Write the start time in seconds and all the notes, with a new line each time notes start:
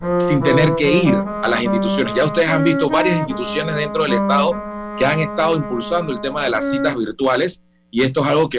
0.01 F3
0.39 E3
0.84 F3
1.04 G3
1.24 G#3
1.63 G3
2.01 G#3
2.47 C#4
2.88 D#4
3.28 G#3
4.06 G3
4.50 G#3
6.53 C#4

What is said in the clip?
sin tener que ir a las instituciones. Ya ustedes han visto varias instituciones dentro del Estado que han estado impulsando el tema de las citas virtuales y esto es algo que